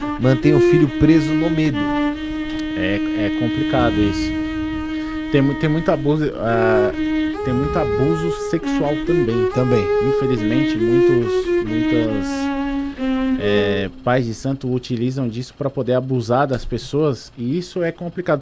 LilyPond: \new Staff \with { instrumentName = "viola" } { \time 4/4 \tempo 4 = 139 d'8 dis'8 f'4 dis'2 | d'4 dis'2.~ | dis'1~ | dis'2. fis'4 |
dis'4 gis'2. | cis'8 dis'8 f'8 fis'8 gis'2 | dis'4 f'4 fis'8 f'8 dis'4 | cis'2 c'4 gis4 | }